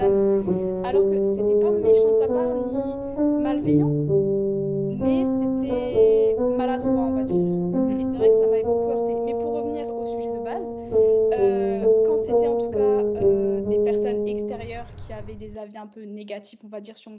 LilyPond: \new Staff \with { instrumentName = "tuba" } { \time 4/4 \tempo 4 = 132 g4 fis4 g4 gis4 | a4 b4 cis'4 d'4 | d4 g2 c'4~ | c'8 b8 a4 b4 c'4 |
f4 c'4 a4 ais4~ | ais1 | a4 g4 a4 ais4 | gis4 g4 gis2 | }